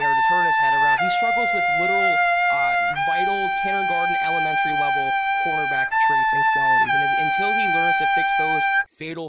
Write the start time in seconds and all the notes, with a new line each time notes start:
0.00 A5
0.97 F5
2.95 G5
5.90 A5
6.86 G5